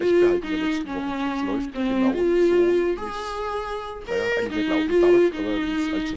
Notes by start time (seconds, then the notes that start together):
0.00 F4
0.42 D#4
0.85 C#4
1.74 C4
2.13 F4
2.97 G#4
4.07 A#4
4.50 D#4
4.89 F4
5.32 D#4